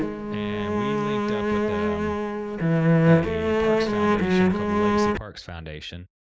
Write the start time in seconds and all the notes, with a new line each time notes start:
0.00 G#3
2.60 E3
3.23 A3
3.86 G#3
4.20 F#3
4.50 G#3